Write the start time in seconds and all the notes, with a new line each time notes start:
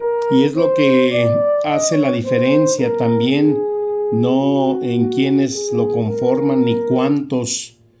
0.00 A#4
0.55 C5
1.10 D5
1.65 D#5
1.91 C#5
2.23 C5
2.78 A#4
3.28 G#4
4.40 F#4
5.51 G#4
6.05 A#4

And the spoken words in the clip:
Y es lo que hace la diferencia también, no en quienes lo conforman ni cuántos